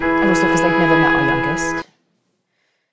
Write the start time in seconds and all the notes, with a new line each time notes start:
0.00 E3 E4 G#4 B4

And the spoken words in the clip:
and also because they'd never met our youngest,